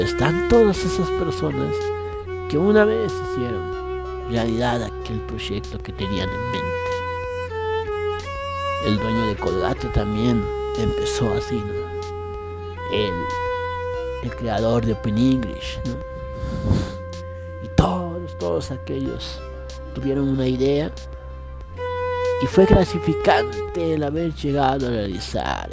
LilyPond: \new Staff \with { instrumentName = "violin" } { \time 4/4 \tempo 4 = 80 f'4 fis'4 gis'4 fis'4~ | fis'1 | b'2 a'8 gis'8 cis''4 | b'8 fis'8 gis'2.~ |
gis'4 b'2 c''4~ | c''1~ | c''1~ | c''4 b'4 a'8 gis'4. | }